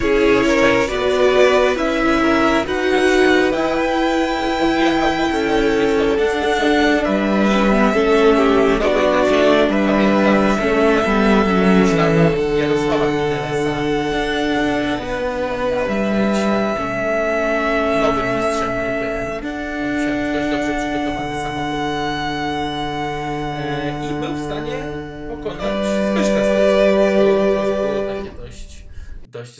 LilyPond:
<<
  \new Staff \with { instrumentName = "violin" } { \time 4/4 \tempo 4 = 68 cis''4 d''4 e''4 fis''4 | g''2. fis''4 | e''2 d''4 e''4~ | e''2 fis''2~ |
fis''2 e''2~ | e''2 fis''2~ | fis''1~ | fis''4 d''2. | }
  \new Staff \with { instrumentName = "violin" } { \time 4/4 gis'8 ais'8 b'4. ais'8 b'4~ | b'2 a'2 | b'4 a'8 g'8 fis'4 b'4 | a'1~ |
a'4 b'2 a'4~ | a'1~ | a'1~ | a'4 b'2. | }
  \new Staff \with { instrumentName = "viola" } { \time 4/4 e'4 fis'4 e'4 fis'4 | e'2. d'4~ | d'8 cis'16 b16 cis'4 d'2 | cis'8 b8 cis'4 d'2~ |
d'2. cis'4~ | cis'2 d'2~ | d'1~ | d'2 g'2 | }
  \new Staff \with { instrumentName = "cello" } { \time 4/4 cis'4 b4 cis'4 dis'4 | e'2 cis'4 d'4 | g4 a4 b8 a8 g4 | a8 g8 fis8 e8 d2 |
d'4 b4 g4 a4~ | a2 d'2 | d1~ | d4 g2. | }
>>